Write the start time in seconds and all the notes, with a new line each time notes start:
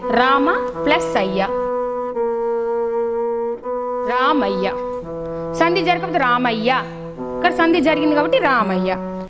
0.00 B3
0.72 E3
1.44 B3
2.13 A#3
3.62 B3
5.01 E3
7.15 B2
7.85 E3
8.58 F#3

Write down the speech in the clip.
రామ ప్లస్ అయ్య. రామయ్య. సంధి జరగకపోతే రామయ్య. ఇక్కడ సంధి జరిగింది కాబట్టి రామయ్య.